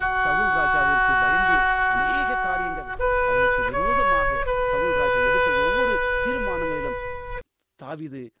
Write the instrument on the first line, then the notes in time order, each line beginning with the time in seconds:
oboe
0.00 F#4
2.99 B4
3.72 C#5
4.46 B4